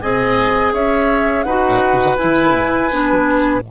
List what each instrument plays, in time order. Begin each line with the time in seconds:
0.00 bassoon C4, clarinet G#4, oboe D#5, flute G#5
0.73 bassoon C#4, oboe C#5, flute E5
1.43 bassoon D#4, clarinet F#4, oboe B4, flute F#5
2.17 clarinet E4, bassoon E4, flute G#5
2.90 bassoon B3, clarinet D4